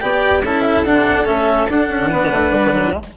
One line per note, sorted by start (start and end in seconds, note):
0.00 0.42 B3
0.00 0.42 G4
0.00 0.42 D5
0.00 0.42 G5
0.42 0.84 C#4
0.42 0.86 E4
0.42 2.10 A4
0.42 0.61 A5
0.61 0.82 E5
0.84 1.26 D4
0.84 1.25 D4
0.84 1.26 F#5
1.25 1.68 A3
1.25 1.67 C#4
1.25 1.68 E5
1.68 1.89 D4
1.68 2.93 D4
1.68 2.93 F#5
1.89 2.10 C#4
2.10 2.31 B3
2.10 2.93 B4
2.31 2.51 A3
2.51 2.72 G3
2.72 2.93 F#3